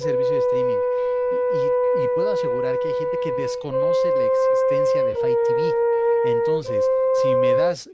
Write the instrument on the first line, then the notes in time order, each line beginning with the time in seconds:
horn
0.00 B4
3.70 C5
5.14 A#4
6.64 C5